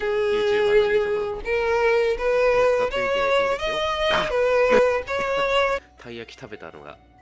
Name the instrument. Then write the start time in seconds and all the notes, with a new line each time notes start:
violin
0.00 G#4
1.45 A#4
2.18 B4
2.90 C#5
3.58 D#5
4.29 B4
5.07 C#5